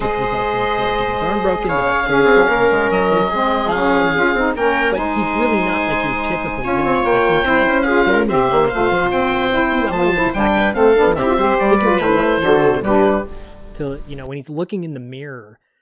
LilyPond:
<<
  \new Staff \with { instrumentName = "oboe" } { \time 4/4 \tempo 4 = 145 dis''1 | f''2. dis''4~ | dis''4 f''2 g''4 | gis''1~ |
gis''4 g''2 f''4 | e''4 f''4 g''2 | a''4 g''4 f''4 e''4 | d''4 c''2 b'4 | }
  \new Staff \with { instrumentName = "viola" } { \time 4/4 c''1 | cis''4 gis'4 ais'2 | gis'2. ais'4 | c''1 |
cis''2 c''4 gis'8 ais'8 | c''1~ | c''4. b'8 a'4 g'8 c''8~ | c''8 b'4. a'4 g'4 | }
  \new Staff \with { instrumentName = "saxophone" } { \time 4/4 gis'1~ | gis'4 cis'2. | c'4 cis'4 f'8 dis'8 cis'4 | dis'1 |
f'2 e'4 f'4 | g'4 f'2 e'4 | f'8 e'8 d'4 c'8 d'8 e'16 f'16 g'8~ | g'8 f'8 e'4 fis'4 d'4 | }
  \new Staff \with { instrumentName = "bassoon" } { \time 4/4 gis1 | cis4 cis'8 c'8 ais8 gis8 fis4 | gis4 cis4 cis'8 c'8 ais4 | gis1 |
cis'8 c'8 ais4 c'8 cis'4. | c'8 ais8 a8 f8 c'2 | f4 g4 a8 b8 c'4 | g4 a4 d4 g4 | }
>>